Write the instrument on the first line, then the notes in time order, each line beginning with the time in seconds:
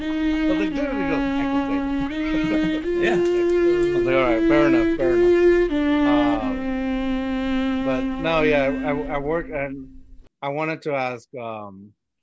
viola
0.00 D#4
0.71 C#4
2.10 D#4
2.83 F4
4.26 E4
5.00 F4
5.69 D4
6.39 C4